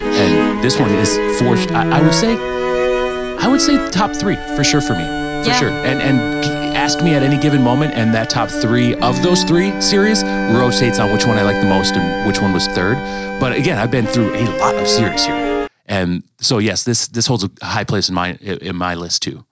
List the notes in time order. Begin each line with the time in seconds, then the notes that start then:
0.00 G#3 B3 D#4 G#4
0.56 D#4 G#4 B4
0.82 A3
1.12 G#3
1.38 F#3
1.67 E3 E4
1.96 A#4 C#5
2.24 B3 F#4 B4 D#5
3.35 C#4 E4 A4 E5
3.92 D4 F#5
5.05 D3
7.81 D4
8.98 F#3 A5
9.53 G3 B4 G5
14.00 C4 D#4 C5
14.59 G#3 G#4 F5
15.11 A#3 D4 A#4
15.42 G#4